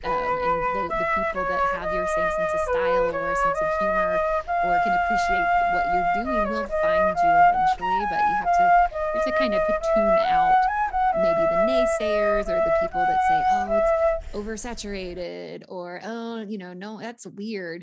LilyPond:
\new Staff \with { instrumentName = "flute" } { \time 4/4 \tempo 4 = 135 b'2 e''4 cis''4 | dis''2 b'4 cis''4 | dis''2 f''2~ | f''2 dis''8 cis''8 dis''4 |
f''4 fis''8 ais''8 gis''4 f''4 | dis''2 e''4 fis''4 | gis''8 fis''8 e''2 dis''4 | e''4 fis''4.~ fis''16 e''4~ e''16 | }